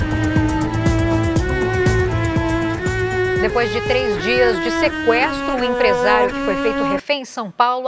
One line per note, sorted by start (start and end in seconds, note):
0.00 0.69 D#4
0.70 1.39 E4
1.39 2.08 F#4
2.08 2.77 E4
2.78 3.48 F#4
3.48 4.18 G#4
4.19 4.53 F#4
4.53 4.88 E4
4.88 5.23 D#4
5.24 5.58 C#4
5.59 6.29 B3
6.29 6.99 C#4